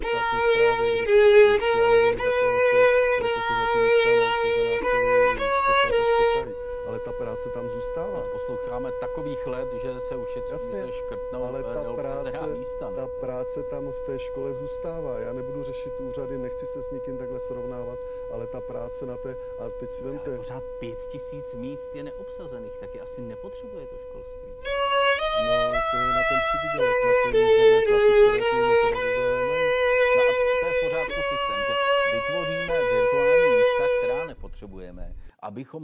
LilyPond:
\new Staff \with { instrumentName = "violin" } { \time 4/4 \tempo 4 = 56 ais'4 gis'8 ais'8 b'4 ais'4~ | ais'8 b'8 cis''8 ais'8 b'2~ | b'1~ | b'1~ |
b'1~ | b'2. cis''8 dis''8 | e''4 b'8 a'8 gis'8 ais'8 b'4~ | b'4 cis''4. b'4. | }